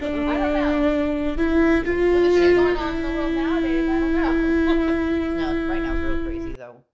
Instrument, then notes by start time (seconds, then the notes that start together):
viola
0.00 D4
1.37 E4
1.84 F4
2.79 E4